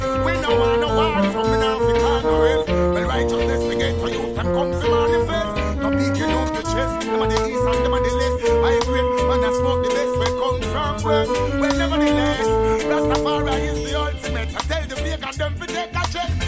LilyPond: \new Staff \with { instrumentName = "bassoon" } { \time 4/4 \tempo 4 = 136 c'4 ais4 a8 g8 a4 | ais4 dis4 f4 ais,4~ | ais,2 f4 ais4 | gis4 cis'4 dis'4 e'4 |
a4 b2 ais4 | b1 | gis4 a8 b8 cis'4 d'4 | a4 d2. | }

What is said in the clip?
We no want no war, so me nah fi call no ref. Well, righteousness, we get to youth, them come fi manifest. No bigging up the chest. Them are the least and them are the less. I grade, man, I smoke the best. We come from west. Well, nevertheless, Rastafari is the ultimate. I tell the vegan them fi take a check.